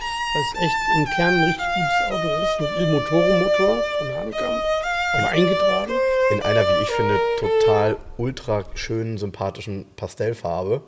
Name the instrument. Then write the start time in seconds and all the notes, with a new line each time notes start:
violin
0.00 A#5
0.54 A5
1.05 G5
1.58 F5
2.10 D#5
2.60 D5
4.32 D#5
4.83 F5
5.32 D5
5.88 C5
6.41 D5
6.88 A#4
7.43 A4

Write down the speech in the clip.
weil es echt im Kern ein richtig gutes Auto ist, mit Il Motoro Motor von Hahnkamp, auch in, eingetragen. In einer, wie ich finde, total ultra schönen, sympathischen Pastellfarbe.